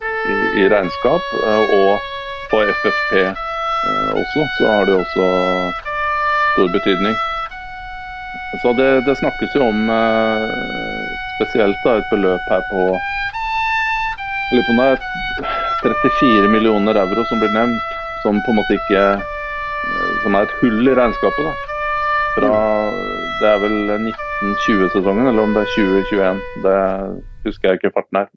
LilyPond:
\new Staff \with { instrumentName = "oboe" } { \time 4/4 \tempo 4 = 72 a'4 cis''2 d''4 | e''4 fis''4 e''4 d''4 | e''4 fis''2.~ | fis''2.~ fis''8 g''8 |
a''4 g''4 fis''8 e''8 d''4 | e''2 fis''8 e''8 d''4~ | d''4 cis''4 d''4 e''4~ | e''4 d''4 b'2 | }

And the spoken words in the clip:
i, i regnskap, uh, og for FFP også, så har det også stor betydning. Så det, det snakkes jo om spesielt da, et beløp her på jeg på om det er 34 millioner euro som blir nevnt, som på en måte ikke som er et hull i regnskapet. da fra Det er vel 1920-sesongen, eller om det er 2021. Det husker jeg ikke farten her.